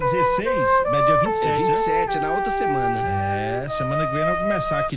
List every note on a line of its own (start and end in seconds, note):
0.00 0.42 B4
0.45 0.84 C5
0.84 1.25 D5
1.25 2.07 A4
2.07 3.63 G4
3.66 4.90 D#5